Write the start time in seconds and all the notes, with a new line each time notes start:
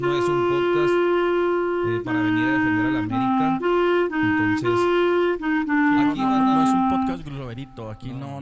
0.00 F4
2.04 D#4
3.08 C4
3.60 F4
4.09 D#4
4.61 F4
5.39 D#4
5.65 D4
6.15 C4